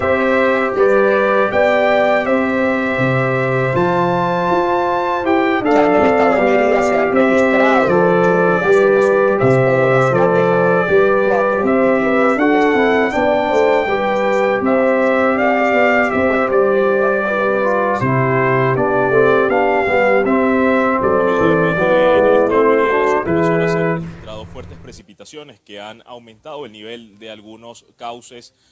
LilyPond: <<
  \new Staff \with { instrumentName = "trumpet" } { \time 4/4 \tempo 4 = 80 e''4 d''4 g''4 e''4~ | e''4 a''2 g''8 f''8~ | f''4. e''4 d''4.~ | d''8 e''4 d''2 e''8~ |
e''8 fis''4 g''2 e''8~ | e''8 f''4 e''8 d''2 | c''4 d''4 f''4 e''4 | d''2 c''4 b'4 | }
  \new Staff \with { instrumentName = "horn" } { \time 4/4 c''4 b'4 d''4 c''4~ | c''2.~ c''8 d''8~ | d''4. c''2 b'8~ | b'8 c''2 b'4 c''8 |
b'8 a'4 d''8 c''8 b'4 c''8~ | c''8 d''4 c''4. b'4 | g'1 | a'4 e'4. fis'8 gis'4 | }
  \new Staff \with { instrumentName = "trombone" } { \time 4/4 g'1~ | g'4 f'2 g'8 a'8~ | a'8 g'2 a'4 g'8~ | g'4. a'4 g'4.~ |
g'8 fis'8 e'8 d'4 g'4.~ | g'2.~ g'8 f'8 | e'4 d'8 c'8 d'8 b8 c'4~ | c'4 b4 c'8 d'8 e'4 | }
  \new Staff \with { instrumentName = "tuba" } { \time 4/4 c'4 g4 b4 c'4 | c4 f4 f'4 e'8 d'8 | c'8 b4 c'4 f4 g8~ | g8 c4 f4 g4 c'8~ |
c'8 d'8 c'8 b8 a8 g4 c'8~ | c'4 b8 c'8 g2 | c4 b8 a8 b8 g8 c'4 | fis8 e8 fis8 gis8 a4 e4 | }
>>